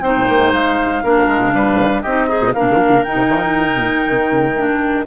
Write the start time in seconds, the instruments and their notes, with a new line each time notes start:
0.00 bassoon C4, clarinet D#4, oboe C5, flute G5
0.28 bassoon A#3
0.52 bassoon G#3, flute F5
1.03 bassoon A#3, clarinet D4, oboe A#4
1.26 bassoon G#3
1.53 bassoon G3, oboe B4
2.02 bassoon C4, clarinet D#4, oboe G4, flute D#5
2.27 oboe D#4, clarinet G#4
2.53 bassoon A#3, clarinet D4, oboe A#4, flute F5
3.03 bassoon D#4, clarinet D#4, flute G5
4.06 bassoon D#3
4.57 clarinet D4